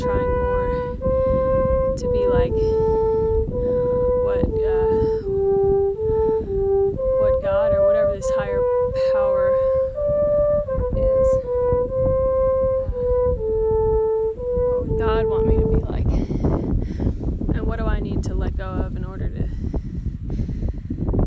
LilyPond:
\new Staff \with { instrumentName = "horn" } { \time 4/4 \tempo 4 = 121 b'2 c''2 | b'4 a'2 b'4~ | b'4 a'4. g'4. | a'4 g'4 c''4 d''4~ |
d''8 c''8 b'4 c''2 | d''4. c''16 b'16 c''4 b'4 | c''2 b'4 a'4~ | a'4 b'4 a'2 | }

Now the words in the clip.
trying more to be like what uh, what God or whatever this higher power is. Uh, what would God want me to be like? And what do I need to let go of in order to